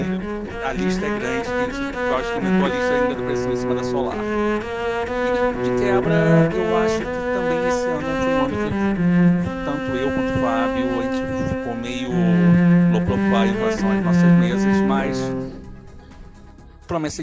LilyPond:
\new Staff \with { instrumentName = "cello" } { \time 4/4 \tempo 4 = 124 fis8 gis8 ais8 fis8 gis8 ais8 b8 cis'8 | b8 ais8 fis8 b4 b,4.~ | b,8 gis4 ais4 b4 b,8~ | b,8 e4 a4 b4.~ |
b8 c'4 gis8 g8 f4 c'8~ | c'1~ | c'4 f2 g4 | a8 g8 f4 g4 c4 | }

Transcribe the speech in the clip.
é. a lista é grande, que a gente acho que aumentou a lista ainda da pressão em cima da Solar. E de quebra, eu acho que também esse ano foi um ano que tanto eu quanto o Fábio, a gente ficou meio low profile em relação às nossas mesas, mas promessa